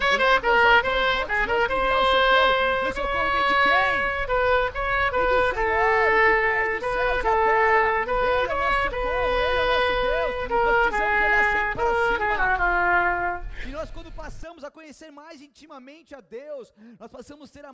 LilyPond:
\new Staff \with { instrumentName = "oboe" } { \time 4/4 \tempo 4 = 143 cis''8 c''8 ais'4 c''4 gis'8 ais'8 | c''2. cis''4~ | cis''2~ cis''16 b'4 cis''8.~ | cis''16 b'4 a'2~ a'8.~ |
a'16 b'4 a'2 b'8.~ | b'16 cis''4 b'2~ b'8.~ | b'4 ais'4 gis'2 | ais'4 gis'8 fis'8 f'2 | }